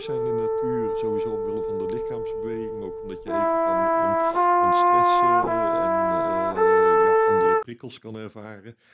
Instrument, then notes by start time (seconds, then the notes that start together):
trombone
0.00 A4
3.27 E4
4.34 F4
5.45 E4
6.56 A4